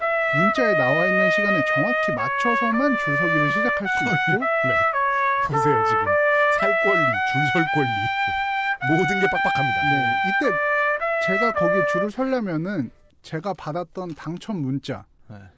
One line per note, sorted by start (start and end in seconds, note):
0.00 0.55 E5
0.55 2.17 D#5
2.17 2.72 C#5
2.73 3.83 D5
3.84 4.39 F#5
4.40 4.92 E5
4.92 5.47 C#5
5.52 6.05 A4
6.05 6.59 D5
6.59 7.13 E5
7.13 7.67 F#5
7.67 8.77 G5
8.80 9.34 F#5
9.34 10.43 G5
10.43 10.98 D5
11.00 11.54 E5
11.54 12.09 D5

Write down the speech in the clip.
문자에 나와 있는 시간에 정확히 맞춰서만 줄 서기를 시작할 수 있고 네. 보세요, 지금. 살 권리, 줄 설 권리. 모든 게 빡빡합니다. 네, 이때 제가 거기에 줄을 서려면은 제가 받았던 당첨 문자 네.